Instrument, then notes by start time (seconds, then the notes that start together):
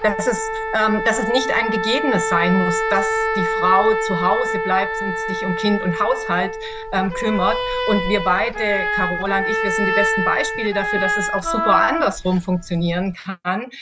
oboe
0.00 A4
7.10 B4
8.53 G#4
9.26 A4
10.70 G#4
11.43 E4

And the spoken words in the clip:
dass es, ähm, dass es nicht ein Gegebenes sein muss, dass die Frau zu Hause bleibt und sich um Kind und Haushalt ähm, kümmert. Und wir beide, Carola und ich, wir sind die besten Beispiele dafür, dass es auch super andersrum funktionieren kann,